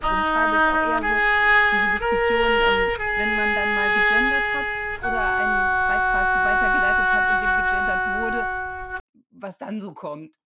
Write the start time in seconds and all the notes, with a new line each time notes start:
0.02 D#4
1.01 G#4
2.00 A#4
2.98 G#4
5.02 F#4